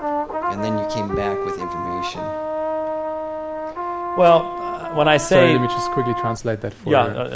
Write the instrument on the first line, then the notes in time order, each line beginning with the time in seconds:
trombone
0.00 D4
0.32 D#4
0.42 F4
0.56 D#4
1.08 G4
1.59 F4
2.16 D#4
3.75 F4
4.81 E4
5.33 F4